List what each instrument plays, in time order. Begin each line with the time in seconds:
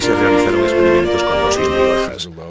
0.00 cello A#3, viola D4, violin F4 A#4
0.51 cello A3, viola F4, violin C5
1.03 cello A#3, violin A#4 D5
1.31 viola G4
1.55 cello C4, violin C5 D#5